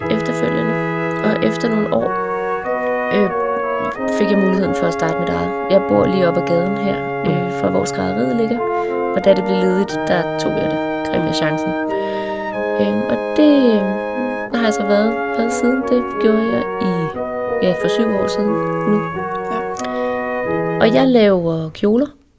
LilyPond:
<<
  \new Staff \with { instrumentName = "trumpet" } { \time 4/4 \tempo 4 = 91 e''2. cis''4 | dis''4 cis''4 dis''4 f''4~ | f''1~ | f''2. g''4~ |
g''2 ais''4 gis''4~ | gis''2 f''2 | cis''2 dis''2 | cis''2 dis''2 | }
  \new Staff \with { instrumentName = "horn" } { \time 4/4 b'2. ais'4 | b'4 cis''4 gis'2~ | gis'1~ | gis'4 f'4 ais'2~ |
ais'2. c''4~ | c''2 gis'2 | fis'8 gis'8 ais'4 b'2~ | b'4 ais'4 b'2 | }
  \new Staff \with { instrumentName = "trombone" } { \time 4/4 gis'2. fis'4~ | fis'4. e'8 dis'4 cis'4~ | cis'1~ | cis'4 f'8 c'8 d'4 dis'4~ |
dis'1~ | dis'2 cis'2~ | cis'4 fis'2 gis'4~ | gis'4 fis'2 gis'4 | }
  \new Staff \with { instrumentName = "tuba" } { \time 4/4 e2. fis4 | b4 ais4 c'4 cis'4~ | cis'4 cis2.~ | cis4 a4 ais4 dis4 |
dis'2 g4 gis4~ | gis2 cis'4. b8 | ais8 gis8 fis4 b8 ais8 gis8 fis8 | e4 fis4 b4 e4 | }
>>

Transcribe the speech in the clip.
efterfølgende. Og mm. efter nogle år øh, fik jeg muligheden for at starte mit eget. Jeg bor lige op ad gaden her, mm. øh, fra hvor skrædderiet ligger. Og da det blev ledigt, der tog jeg det. Greb mm. jeg chancen. Øhm, og det øh, har jeg så været, været siden. Det gjorde jeg i ja, for syv år siden nu. Ja. Og jeg laver kjoler